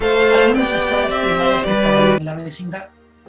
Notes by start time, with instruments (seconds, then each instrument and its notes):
0.00 cello A3, viola A4, violin C5 F5
0.54 cello B3, viola G4, violin D5 G5
1.09 cello C4, violin E5
1.39 violin C5
1.63 cello G3, violin B4 D5
1.94 viola F#4